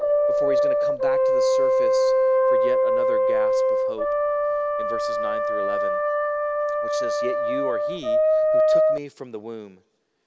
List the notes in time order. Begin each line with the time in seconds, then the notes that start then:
0.00 D5
0.99 C5
3.97 D5
8.02 D#5